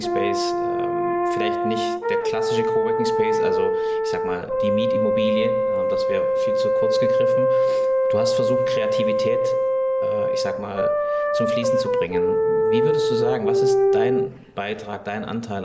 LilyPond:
\new Staff \with { instrumentName = "horn" } { \time 4/4 \tempo 4 = 134 f'1~ | f'8 ais'8 a'2.~ | a'2 c''2~ | c''1~ |
c''1~ | c''1 | d''2 c''8 b'8 a'4~ | a'2 g'2 | }